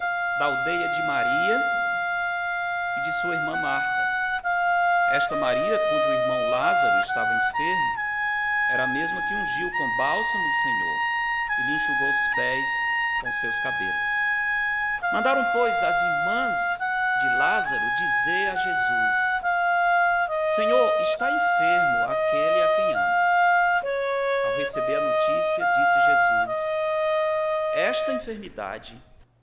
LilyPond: \new Staff \with { instrumentName = "clarinet" } { \time 4/4 \tempo 4 = 68 f''1 | fis''4 f''4 dis''4. f''8 | fis''8 ais''8 gis''2 ais''4~ | ais''4 gis''4 ais''4 gis''4~ |
gis''4 f''2 fis''4 | gis''4 fis''4 f''4 dis''4 | f''4 dis''4 f''4 cis''4 | dis''4 f''4 dis''2 | }